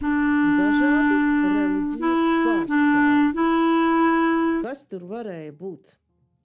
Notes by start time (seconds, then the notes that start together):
0.01 D4
1.99 E4
2.66 D4
3.33 E4